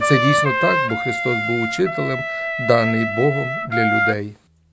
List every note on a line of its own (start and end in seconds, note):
0.00 0.45 D5
0.45 0.89 C5
0.89 1.81 F5
1.85 3.69 E5
3.70 4.13 F5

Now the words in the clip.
це дійсно так, бо Христос був учителем, даний Богом для людей.